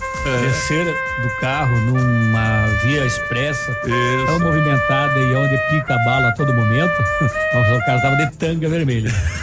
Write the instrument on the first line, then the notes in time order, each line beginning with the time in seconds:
trumpet
0.00 C5
1.94 D5
3.89 C5
4.38 D5
5.33 D#5
5.87 F5
6.38 D5
7.32 D#5
7.79 F5